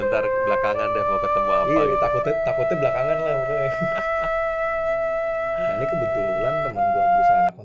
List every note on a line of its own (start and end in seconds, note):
0.00 0.73 C5
0.73 2.23 D5
2.23 6.73 E5
6.74 7.49 F5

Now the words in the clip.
ntar belakangan deh mau ketemu apa iya gitu. takutnya takutnya belakangan lah pokoknya. nah ini kebetulan teman gue berusaha nakut